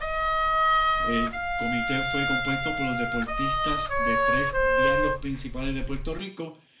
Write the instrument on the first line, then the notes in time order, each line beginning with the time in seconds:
oboe
0.00 D#5
1.32 F5
3.26 D#5
3.89 C#5
4.52 C5